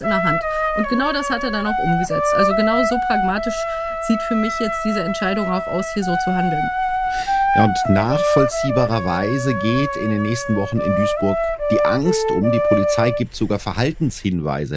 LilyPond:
\new Staff \with { instrumentName = "flute" } { \time 4/4 \tempo 4 = 145 e''4 dis''4 cis''2 | fis''4 d''4 e''4 fis''4 | e''1~ | e''2~ e''8 fis''4.~ |
fis''4. g''4 fis''8 e''8 d''8~ | d''8 e''8 d''8 cis''2~ cis''8~ | cis''2 d''4 e''4 | d''4 a'4 d''2 | }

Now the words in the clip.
in der Hand. Und genau das hat er dann auch umgesetzt. Also genau so pragmatisch sieht für mich jetzt diese Entscheidung auch aus, hier so zu handeln. Ja, und nachvollziehbarerweise geht in den nächsten Wochen in Duisburg die Angst um. Die Polizei gibt sogar Verhaltenshinweise